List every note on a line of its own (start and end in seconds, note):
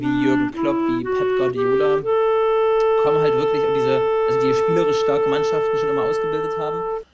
0.00 0.50 D4
0.53 1.01 E4
1.01 1.51 F#4
1.54 2.02 G4
2.02 7.02 A4